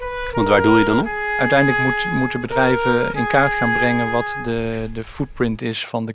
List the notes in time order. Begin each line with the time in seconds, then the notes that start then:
0.00 B4
0.32 A#4
1.05 G#4
2.50 A#4
3.14 G#4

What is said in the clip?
Want waar doe je dan op? Uiteindelijk moet, moeten bedrijven in kaart gaan brengen wat de, de footprint is van de